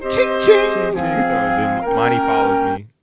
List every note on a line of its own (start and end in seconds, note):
0.00 0.92 C4
0.00 0.93 G4
0.00 0.92 C5
0.00 0.93 D#5
0.92 1.84 F3
0.92 1.85 C4
0.92 1.81 G#4
0.92 1.85 F5
1.81 2.76 A#3
1.81 2.77 C#4
1.81 2.73 A#4
1.81 2.77 G5